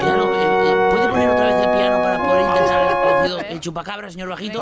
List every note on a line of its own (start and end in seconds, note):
0.00 1.11 F#3
0.00 2.17 F#4
0.00 1.12 A#4
0.00 1.11 F#5
1.12 2.21 B3
1.12 2.20 D#5
1.12 3.27 G#5
2.17 3.27 C#4
2.17 3.26 F4
2.17 3.27 C#5